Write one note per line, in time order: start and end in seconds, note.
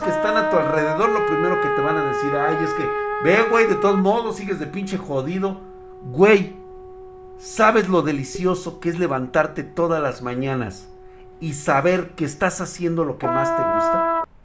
0.00 1.02 D#4
1.02 4.05 G#4
4.05 13.20 F#4
13.23 14.24 E4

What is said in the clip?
que están a tu alrededor, lo primero que te van a decir, ay, es que, ve, güey, de todos modos sigues de pinche jodido. Güey, ¿sabes lo delicioso que es levantarte todas las mañanas y saber que estás haciendo lo que más te gusta?